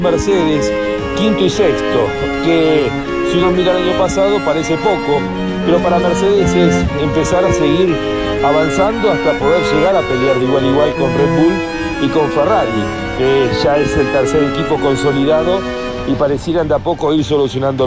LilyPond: <<
  \new Staff \with { instrumentName = "violin" } { \time 4/4 \tempo 4 = 118 gis'8 ais'8 c''4 cis''4 dis''4 | f''2 cis''4 dis''4 | f''2~ f''8 dis''4.~ | dis''8 f''4 cis''2 dis''8~ |
dis''8 f''4 fis''4 f''4 fis''8~ | fis''8 dis''4 gis''2~ gis''8~ | gis''8 fis''2~ fis''8 gis''4 | e''4 fis''4 dis''2 | }
  \new Staff \with { instrumentName = "violin" } { \time 4/4 dis'4 gis'2.~ | gis'1~ | gis'4 ais'2 a'8 ais'8~ | ais'8 a'4 ais'2 gis'8~ |
gis'4. ais'4 b'4 cis''8~ | cis''8 b'2. cis''8~ | cis''2 b'8 a'8 gis'4~ | gis'4 fis'2. | }
  \new Staff \with { instrumentName = "viola" } { \time 4/4 c'8 cis'8 dis'4 cis'4 dis'4 | cis'2 f'4 dis'4 | cis'2. c'8 ais8~ | ais8 c'4 cis'8 dis'8 f'4 dis'8~ |
dis'8 cis'2 gis'4 fis'8~ | fis'4. e'2~ e'8~ | e'2 dis'2 | cis'2 b2 | }
  \new Staff \with { instrumentName = "cello" } { \time 4/4 gis2 ais4 c'4 | cis'4 cis4 cis'4 c'4 | cis'4 ais4 fis2~ | fis8 f4 ais2 c'8~ |
c'8 cis'4 ais4 gis4 ais8~ | ais8 b4 e4 e'8 dis'8 cis'8 | b8 a8 gis8 ais8 b4 c'4 | cis'4 ais4 b2 | }
>>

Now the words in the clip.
Mercedes, quinto y sexto, que si uno mira el año pasado parece poco, pero para Mercedes es empezar a seguir avanzando hasta poder llegar a pelear de igual a igual con Red Bull y con Ferrari. Ya es el tercer equipo consolidado y parecieran de a poco ir solucionando